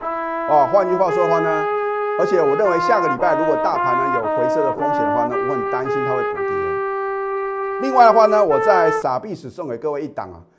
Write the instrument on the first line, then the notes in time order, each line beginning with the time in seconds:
trombone
0.01 E4
1.07 G#4
2.64 F4
3.20 D#4
3.74 F4
4.23 D#4
4.79 D4
5.30 G4
5.84 G#4
6.35 G4
8.50 A4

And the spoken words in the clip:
哦。换句话说的话呢。而且我认为下个礼拜如果大盘呢有回撤的风险的话呢，我很担心它会补跌哦。另外的话呢，我在傻币史送给各位一档啊，